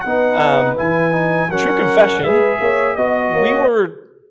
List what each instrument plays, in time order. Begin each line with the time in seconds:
0.00 tuba B3, trombone D#4, horn B4, trumpet F#5
0.76 tuba E3, trombone E4, trumpet G#5
1.12 trombone D#4
1.48 tuba F#3, trombone C#4, horn A#4, trumpet F#5
2.22 tuba G#3, trombone G#4, horn B4, trumpet E5
2.60 tuba A#3, horn C#5
2.94 tuba B3, trombone F#4, horn D#5, trumpet D#5
3.33 tuba A#3, horn C#5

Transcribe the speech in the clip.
Um, true confession, we were